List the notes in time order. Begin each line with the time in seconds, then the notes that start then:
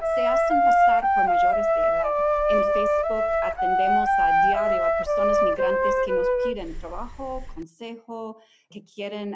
0.00 E5
0.49 F5
1.01 G5
1.27 F5
1.52 E5
2.03 D5
3.03 E5
3.56 F#5
4.05 G5
4.54 E5
5.05 D5
5.57 C5
6.06 B4